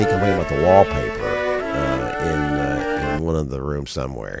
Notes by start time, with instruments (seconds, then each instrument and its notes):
0.00 cello D4 F4, viola A4, flute F5
0.18 cello G4, viola B4
0.38 cello A3 A4, viola C#5, flute E5
1.18 cello B3 F#4, viola B4, flute D5
1.59 cello C#4 E4, viola A4, flute E5
1.98 cello D4, flute F#5
2.78 cello A#3, viola A#4, flute G5
3.00 cello A3, viola C5